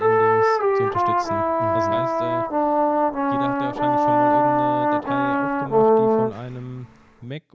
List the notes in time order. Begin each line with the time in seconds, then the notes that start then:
0.00 A4
0.59 G4
0.94 F4
1.25 E4
2.50 D4
3.12 C#4
3.77 D4
5.05 C#4
5.68 A3